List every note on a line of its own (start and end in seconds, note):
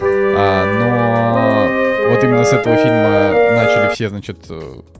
0.00 1.28 G3
0.00 1.96 G4
0.00 1.31 B4
0.00 1.34 D5
1.30 1.96 C4
1.30 2.29 C5
1.30 2.32 D#5
1.96 2.62 G#3
1.96 2.64 G#4
2.29 2.62 D5
2.29 2.65 F5
2.64 3.30 D#4
2.64 3.62 A#4
2.64 3.30 D#5
2.64 3.31 G5
3.30 3.95 A#3
3.30 3.95 D5
3.30 3.95 F5
3.62 3.95 G#4